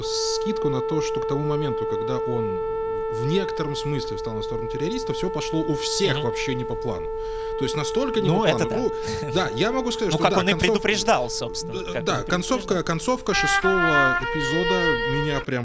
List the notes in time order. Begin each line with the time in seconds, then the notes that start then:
0.01 A4
13.31 G4
13.62 F4
14.20 A#4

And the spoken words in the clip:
э, скидку на то, что к тому моменту, когда он в некотором смысле встал на сторону террориста, все пошло у всех угу. вообще не по плану. То есть настолько не ну, по плану. Да. Ну, да, я могу сказать, ну, что... как да, он концов... и предупреждал, собственно. Да, концовка, концовка шестого эпизода меня прям